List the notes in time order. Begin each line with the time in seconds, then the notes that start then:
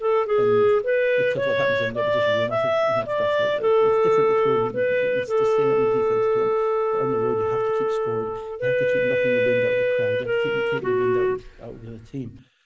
0.00 A4
0.26 G#4
0.83 B4
1.36 C#5
1.94 D5
2.49 E5
3.06 D5
3.60 A4
4.73 B4
5.28 A4
8.60 B4
10.25 A#4
10.82 F#4